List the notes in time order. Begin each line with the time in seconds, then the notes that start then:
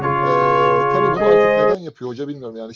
0.00 C#3 F4 G#4 C#5
1.15 G#3 G#4 D#5
1.21 C5